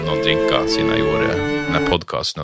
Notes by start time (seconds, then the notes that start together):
0.00 A3 A4 C5
0.09 E4
0.67 A2 C#5
1.33 D3 D4 F#5
1.64 C#4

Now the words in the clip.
noen drinker siden jeg gjorde denne podkasten